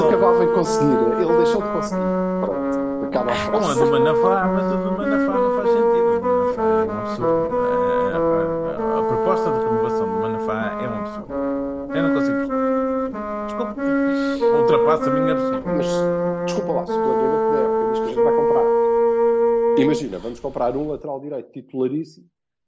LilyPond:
\new Staff \with { instrumentName = "bassoon" } { \time 4/4 \tempo 4 = 96 ais4 a4 ais8 gis8 fis4 | cis4 gis4 ais4 fis4 | cis'8 b8 ais4 b8 a8 gis8 e8 | b4 e4 a2~ |
a4 gis4 cis4 cis'4 | c'4 gis4 cis'4 ais4 | c'4 f2 a4~ | a4 ais2. | }